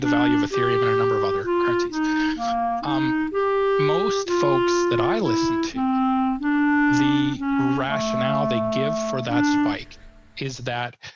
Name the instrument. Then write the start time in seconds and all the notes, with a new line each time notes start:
clarinet
0.00 D4
0.50 G4
1.43 F4
1.89 D#4
2.35 A#3
2.82 D#4
3.31 G4
4.26 F4
5.20 E4
5.73 C4
6.39 D4
7.37 C#4
7.86 A3
9.28 D4